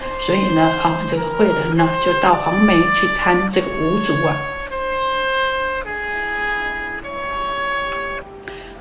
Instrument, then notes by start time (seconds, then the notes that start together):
oboe
0.00 C5
1.16 A#4
1.76 C5
2.32 D5
3.52 C#5
4.70 C5
5.84 G#4
7.03 C#5